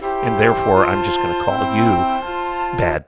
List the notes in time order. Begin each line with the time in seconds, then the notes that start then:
0.00 E4 G4 C5 G5
0.73 F4 A5
1.48 C4 E4 G5
2.20 F4 A5